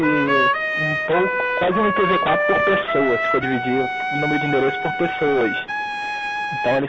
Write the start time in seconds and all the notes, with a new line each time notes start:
0.01 B4
0.27 C#5
0.53 D#5
1.11 B4
1.71 C#5
2.26 D5
2.86 E5
3.41 F#5
5.67 G#5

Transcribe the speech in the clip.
um pouco, quase um IPv4 por pessoa, se for dividir o número de endereços por pessoa hoje. Então eles